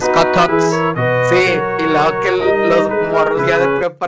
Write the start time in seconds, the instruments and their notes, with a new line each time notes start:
0.00 tuba B3, trombone D#4, horn F#4, trumpet B4
0.47 tuba E3, trombone E4, horn G#4
0.70 horn A#4, trumpet C#5
0.95 tuba B2, trombone F#4, horn B4, trumpet D#5
1.44 tuba F#3, horn A#4, trumpet C#5
2.39 tuba G3, trombone D#4, trumpet D#5
2.89 tuba G#3, horn G#4, trumpet B4
3.12 trumpet A#4
3.36 tuba C#3, trombone E4, trumpet B4
3.58 trombone C#4